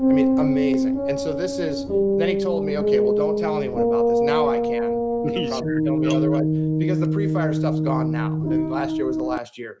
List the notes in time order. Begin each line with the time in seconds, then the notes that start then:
0.00 C4
0.93 C#4
1.88 G3
2.77 G#3
3.75 A#3
5.60 D#3
8.45 D#4